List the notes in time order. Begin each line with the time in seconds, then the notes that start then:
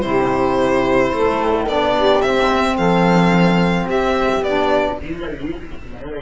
0.00 C3 E4 G4 C5
1.12 A3 A4
1.66 B3 D4 D5
1.95 G4
2.21 C4 E5
2.75 F3 A4 F5
3.85 C4 G4 E5
4.41 B3 D4 D5